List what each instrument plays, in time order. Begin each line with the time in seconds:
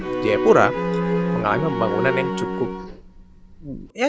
0.00 cello B2, viola D#4, violin F#4 B4
0.71 cello F3, viola C#4, violin G#4
1.44 cello F#3, violin F#4 A#4